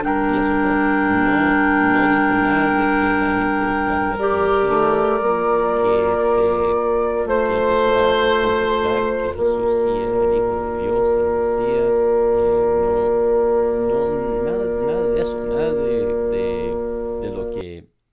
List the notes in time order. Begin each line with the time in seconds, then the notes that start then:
0.00 G3 D4 A#4 G5
4.19 G4 D5
4.68 A3
5.21 A#3 F4
7.25 A3 C5
9.33 A#3 A#4 D5